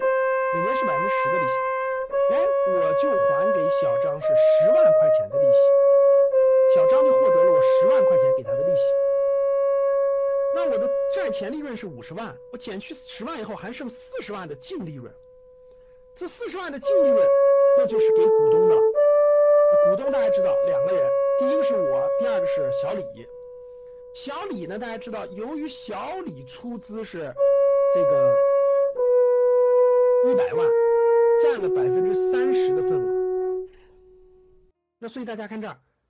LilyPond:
\new Staff \with { instrumentName = "horn" } { \time 4/4 \tempo 4 = 57 c''2 cis''2 | dis''4 cis''4 c''2 | cis''2. b'4~ | b'1 |
cis''4 a'4 d''4 cis''4~ | cis''2 b'2~ | b'2 cis''4. b'8~ | b'4 ais'4 fis'2 | }